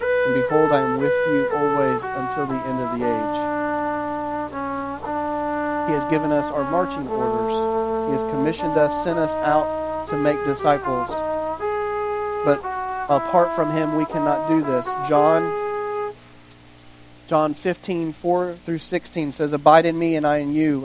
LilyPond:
\new Staff \with { instrumentName = "trombone" } { \time 4/4 \tempo 4 = 119 b'4 a'4 b'4 a'4 | fis'4 e'4 d'2~ | d'4 cis'4 d'2~ | d'4 cis'4 a2~ |
a4 d'4 dis'2 | gis'4 g'8 f'8 dis'4 gis'4~ | gis'4 fis'4 e'2 | dis'4 e'8 fis'8 gis'2 | }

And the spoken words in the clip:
And behold, I am with you always until the end of the age. He has given us our marching orders. He has commissioned us, sent us out to make disciples. But apart from him, we cannot do this. John John 15, 4 through 16 says, Abide in me and I in you.